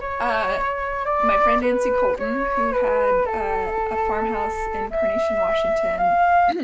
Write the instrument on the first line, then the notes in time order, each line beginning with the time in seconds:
flute
0.00 C#5
1.05 D5
1.61 B4
2.18 C#5
2.72 B4
3.25 A4
4.90 E5
5.97 F5